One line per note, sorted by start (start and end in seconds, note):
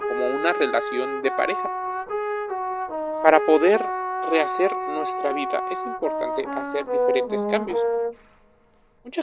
0.00 1.23 G#4
1.23 2.07 F#4
2.09 2.49 G#4
2.49 2.89 F#4
2.89 3.31 D#4
3.31 3.73 G#4
3.73 6.01 F#4
6.01 6.43 D#4
6.45 6.85 C#4
6.85 7.27 B3
7.27 7.69 G#3
7.71 8.12 A#3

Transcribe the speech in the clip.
como una relación de pareja. Para poder rehacer nuestra vida es importante hacer diferentes cambios. Mucha